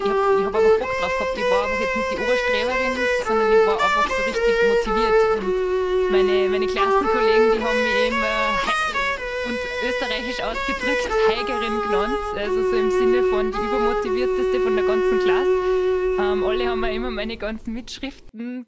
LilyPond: \new Staff \with { instrumentName = "viola" } { \time 4/4 \tempo 4 = 111 g'4 a'8 c''4 b'8 c''4 | b'4 c''8 b'8 a'4 d''8 c''8 | ais'4 a'4 fis'2~ | fis'8 g'8 a'4 b'4 cis''4 |
dis''8 cis''8 b'2~ b'8 cis''8 | b'8 a'8 gis'2 fis'4~ | fis'4 gis'4 fis'2~ | fis'1 | }